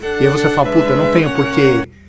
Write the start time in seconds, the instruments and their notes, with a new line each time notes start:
0.00 cello D4, viola D4, violin A4 F#5
0.62 cello G#3, violin B4 E5
1.22 cello A#3, viola C#4, violin C#5 F#5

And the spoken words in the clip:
E aí você fala, puta, eu não tenho por que